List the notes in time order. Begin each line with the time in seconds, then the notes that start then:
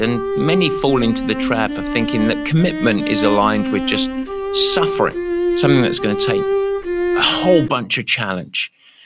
0.00 G4
0.85 C4
1.68 D4
2.58 D#4
2.98 D4
3.39 C4
4.26 G4
5.12 F4
5.97 G4
6.84 F4
7.24 D#4